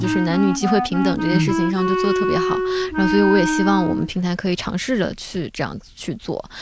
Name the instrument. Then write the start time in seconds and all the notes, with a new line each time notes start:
clarinet
0.00 D#4
0.28 C#4
0.59 B3
0.89 C#4
1.15 D#4
1.44 E4
1.73 F#4
2.90 D#4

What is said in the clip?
就是男女机会平等这些事情上就做的特别好，然后所以我也希望我们平台可以尝试着去这样去做，